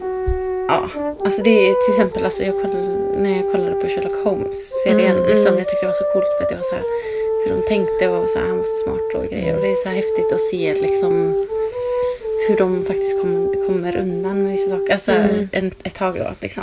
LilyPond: \new Staff \with { instrumentName = "horn" } { \time 4/4 \tempo 4 = 128 fis'2 d'8 g'8 b'4~ | b'8 a'8 g'2.~ | g'2 c''2 | d''2 c''8 ais'8 a'4~ |
a'1 | b'4 a'4. g'4.~ | g'8 a'8 b'4 a'4 g'4~ | g'4. f'8 g'2 | }